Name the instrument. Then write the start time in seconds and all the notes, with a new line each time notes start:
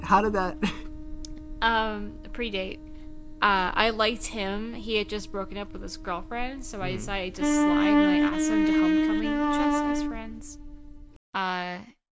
viola
0.00 D#4
7.40 D4
8.31 D#4
9.23 D4